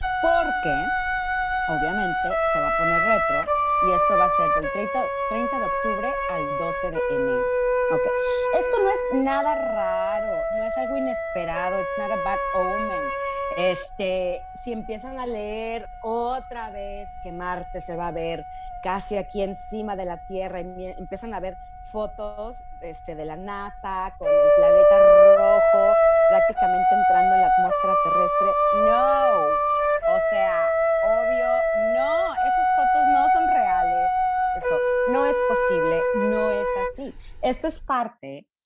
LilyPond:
\new Staff \with { instrumentName = "flute" } { \time 4/4 \tempo 4 = 52 fis''2 e''4 d''4 | cis''2 b'2 | e''2 cis''2 | fis''1~ |
fis''1~ | fis''4 d''4 e''4 fis''4 | d''2 e''2 | fis''2 b'2 | }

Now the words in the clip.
Porque obviamente se va a poner retro y esto va a ser del 30, 30 de octubre al 12 de enero. Ok, esto no es nada raro, no es algo inesperado, it's not a bad omen. Este, si empiezan a leer otra vez que Marte se va a ver casi aquí encima de la Tierra, y empiezan a ver fotos este, de la NASA con el planeta rojo prácticamente entrando en la atmósfera terrestre, no, o sea, obvio, no, esas fotos no son reales, eso no es posible, no es así. Esto es parte